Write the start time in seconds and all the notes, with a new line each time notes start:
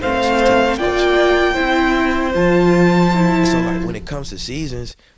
0.00 A3 C4 C5 F5
0.77 A#3 F4 D5 G5
1.53 C4 E4 C5
2.34 F3 F4 A5
3.13 E4